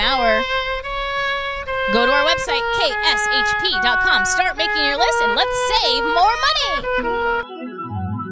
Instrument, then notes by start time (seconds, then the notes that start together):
oboe
0.01 C5
0.83 C#5
1.66 C5
2.47 A#4
2.89 G#4
3.71 F#4
4.56 G#4
4.96 A#4
5.38 B4
5.82 A#4
6.22 D#5
6.59 C#5
6.82 B4
7.03 A#4